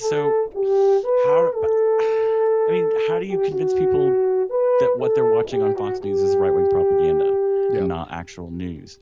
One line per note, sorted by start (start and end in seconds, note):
0.00 0.50 A4
0.54 1.03 G4
1.03 1.52 B4
1.52 3.26 A4
3.28 3.50 G4
3.50 4.49 F#4
4.49 4.99 B4
4.99 5.48 A4
5.51 5.76 G4
5.76 6.01 F#4
6.01 7.99 G4